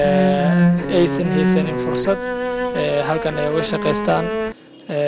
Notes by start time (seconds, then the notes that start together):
0.02 F#3
0.37 F3
0.82 C#3
1.23 F#3
1.62 B2
2.07 B3
2.87 A#3
3.31 B3
3.51 A3
3.68 G#3
4.12 A3